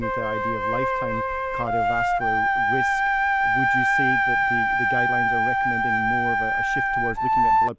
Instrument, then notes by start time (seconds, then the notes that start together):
flute
0.01 C5
1.65 F5
2.19 G5
7.15 A5